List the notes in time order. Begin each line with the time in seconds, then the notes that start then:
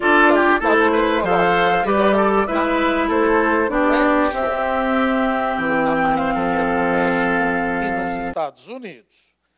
0.00 D4 F4 A4 D5
0.34 G4
0.59 A3 E4 A4 C5
0.92 B4
1.22 F3 A4 C5 F5
1.84 G3 G4 B4 D5
2.16 A4
2.46 G#3 E4 B4 E5
3.08 A3 A4 C5
3.68 B3 D4 G4 D5
4.32 C4 E5
5.57 E3 G5
6.16 C5 F5
6.34 F3 A4